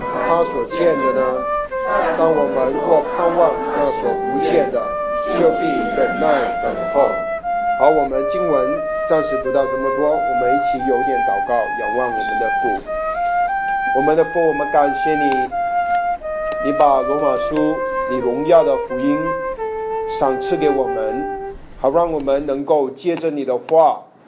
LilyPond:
\new Staff \with { instrumentName = "flute" } { \time 4/4 \tempo 4 = 89 b'4 c''4 d''8 c''8 b'4 | a'8 b'16 c''16 a'4 g'4 d''4 | f''2 e''4 f''4 | d''4 dis''4 c''4 f''4 |
g''4 gis''4 g''4 dis''8 f''8 | g''4 gis''4 g''4 f''4 | dis''4 d''4 c''4 ais'4 | c''4 a'4 g'2 | }